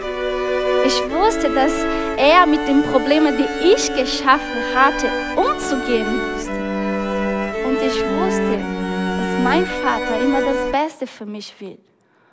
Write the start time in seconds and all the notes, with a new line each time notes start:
0.00 B3 F#4 B4 D5
1.08 C#4 E4 A4 E5
2.19 D4 F#5
3.25 C#4
4.31 B3 B4 G5
5.36 A3 F#4 F#5
6.44 G3 B4 E5
7.52 A3 C#4 A4
8.06 G3
8.57 F#3 A#4 F#5
9.67 B3 D4 B4